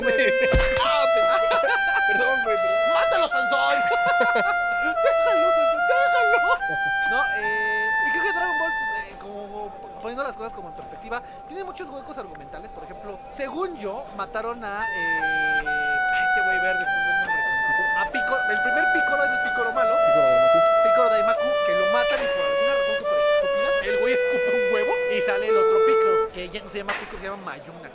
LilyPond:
\new Staff \with { instrumentName = "clarinet" } { \time 4/4 \tempo 4 = 73 c''4 e''4 g''4 e''4 | f''2 e''4 f''4 | g''4 a''2 g''4~ | g''1~ |
g''2 a''8 g''8 fis''4~ | fis''8 g''8 a''4 fis''2 | e''2 d''4 cis''4 | d''8 cis''8 b'2 a'4 | }